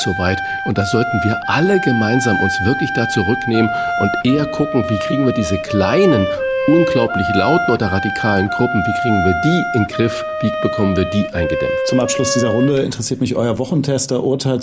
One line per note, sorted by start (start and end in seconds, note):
0.00 0.71 G5
0.74 1.41 F5
1.41 3.52 G5
3.52 4.23 F5
4.24 5.66 D#5
5.66 6.37 D5
6.37 7.07 C5
7.07 7.77 F5
7.79 8.47 G5
8.47 9.89 F5
9.89 11.30 D#5
11.32 12.02 C5
12.02 12.73 C#5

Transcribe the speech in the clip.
soweit? Und da sollten wir alle gemeinsam uns wirklich da zurücknehmen und eher gucken, wie kriegen wir diese kleinen unglaublich lauten oder radikalen Gruppen, wie kriegen wir die in den Griff, wie bekommen wir die eingedämpft? Zum Abschluss dieser Runde interessiert mich euer Wochentester-Urteil